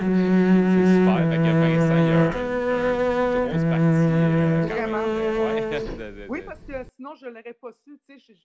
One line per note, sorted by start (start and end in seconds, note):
0.00 1.14 F#3
1.14 2.32 E3
2.32 3.50 B3
3.51 4.67 E3
4.67 5.85 A3